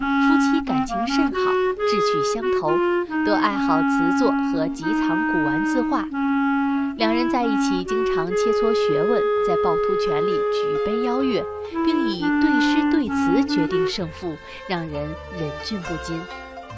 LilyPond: \new Staff \with { instrumentName = "clarinet" } { \time 4/4 \tempo 4 = 138 cis'4. c'8 ais8 cis'8 fis'4 | gis'4. fis'8 f'4 dis'4 | cis'2. dis'4~ | dis'2 cis'2 |
e'4 cis'4 fis'4 gis'4~ | gis'1~ | gis'2. e'4 | d'2 cis'4 d'8 fis'8 | }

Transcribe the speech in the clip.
夫妻感情甚好，志趣相投。都爱好词作和集藏古玩字画，两人在一起经常切磋学问，在趵突泉里举杯邀月，并以对诗对词决定胜负，让人忍俊不禁。